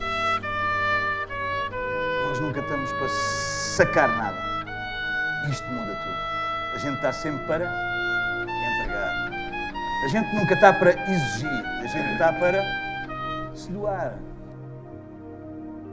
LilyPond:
\new Staff \with { instrumentName = "oboe" } { \time 4/4 \tempo 4 = 142 e''4 d''2 cis''4 | b'2 cis''2~ | cis''4 d''4 e''4 fis''4~ | fis''4 e''2.~ |
e''2 f''2 | a''4 f''4 g''8 gis''8 ais''4 | gis''2 g''4 f''8 fis''8 | gis''4 g''2 dis''4 | }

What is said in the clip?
Nós nunca estamos para sacar nada. Isto muda tudo. A gente está sempre para entregar. A gente nunca está para exigir. A gente está para se doar.